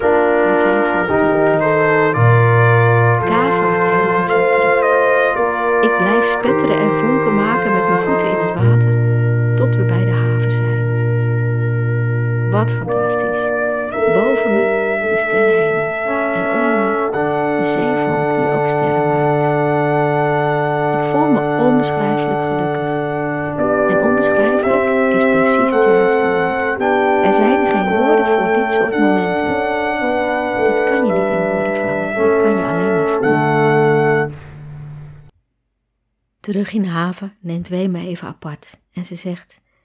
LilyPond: <<
  \new Staff \with { instrumentName = "trumpet" } { \time 4/4 \tempo 4 = 56 ais'4. c''8 d''4 c''4 | f''8 dis''8 d''4 c''2 | ais'1 | d''4 e''2. |
fis''1~ | fis''2 d''4 e''4 | fis''4 g''2 fis''4~ | fis''4 e''2 fis''4 | }
  \new Staff \with { instrumentName = "horn" } { \time 4/4 f'4 g'8 a'8 ais'4 a'4 | c''4 ais'2 a'4 | f'1~ | f'4 ais'4 a'2~ |
a'1~ | a'2 g'2 | a'4 g'4 a'2 | b'2 a'2 | }
  \new Staff \with { instrumentName = "trombone" } { \time 4/4 d'4 dis'4 f'2~ | f'2 g'4 f'8 dis'8 | d'1~ | d'2. cis'4 |
d'1~ | d'2. c'4~ | c'4 d'4 a4 d'4~ | d'2 cis'4 a4 | }
  \new Staff \with { instrumentName = "tuba" } { \time 4/4 ais4 dis4 ais,4 f4 | a4 ais4 dis4 f4 | ais,1 | ais4 a8 g8 a2 |
d1~ | d2 b4 c'4 | a4 b4 cis'4 d'8 cis'8 | b8 a8 g4 a4 d4 | }
>>